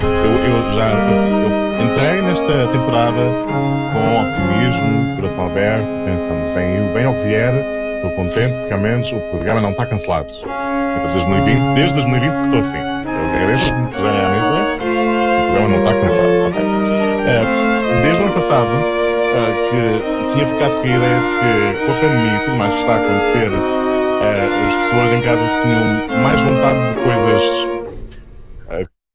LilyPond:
<<
  \new Staff \with { instrumentName = "violin" } { \time 4/4 \tempo 4 = 69 dis''1 | f''2 dis''2~ | dis''1 | f''2~ f''8 fis''8 gis''4 |
fis''4 f''4 cis''4 dis''8. g''16 | f''8 dis''8 d''2 dis''4 | f''4 fis''4 f''4 dis''4 | f''4 fis''4 f''8 dis''8 cis''4 | }
  \new Staff \with { instrumentName = "violin" } { \time 4/4 gis'4 ais'4 gis'2~ | gis'1~ | gis'1~ | gis'1 |
cis''4 c''4 ais'8 a'8 ais'4 | c''4 ais'2~ ais'8 a'8 | ais'2~ ais'8 gis'8 fis'4 | ais'2 c''4 ais'4 | }
  \new Staff \with { instrumentName = "saxophone" } { \time 4/4 c'4 ais8 dis'8 c'8 cis'8 dis'4~ | dis'8 cis'16 c'16 cis'4 c'2~ | c'1 | cis'2. dis'4 |
cis'8 dis'8 f'2 dis'8 d'8 | c'8 f'2~ f'8 dis'4 | f'4 dis'4 d'4 dis'4 | f'4 dis'4 c'4 f'4 | }
  \new Staff \with { instrumentName = "double bass" } { \time 4/4 gis4 g4 gis8 ais8 c'8 gis8 | cis8 dis8 f8 cis8 gis2~ | gis1 | cis'4 cis4 cis'4 c'4 |
ais4 a4 g8 f8 g4 | a4 ais2 c'4 | d'4 dis'4 ais4 c'4 | d'4 dis'4 a4 ais4 | }
>>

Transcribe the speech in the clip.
eu, eu já, eu, eu entrei nesta temporada com optimismo, coração aberto, pensando, vem, vem ao que vier, estou contente porque ao menos o programa não está cancelado. Então, desde 2020, desde 2020 que estou assim. Eu agradeço que me puserem à mesa, porque o programa não está cancelado. Ok. Uh, desde o ano passado, uh, que tinha ficado com a ideia de que com a pandemia e tudo mais que está a acontecer, uh, as pessoas em casa tinham mais vontade de coisas uh,